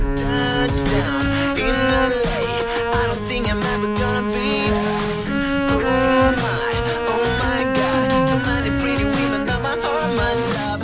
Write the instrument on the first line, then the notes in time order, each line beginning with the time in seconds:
cello
0.00 C#3
1.04 C#4
1.59 C4
2.11 A#3
3.15 G#3
5.27 C#4
5.81 C4
6.33 A#3
7.39 C4
8.41 C#4
9.48 A#3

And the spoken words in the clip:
touchdown in LA. I don't think I'm ever gonna be the same. Oh my, oh my God. So many pretty women that my heart must.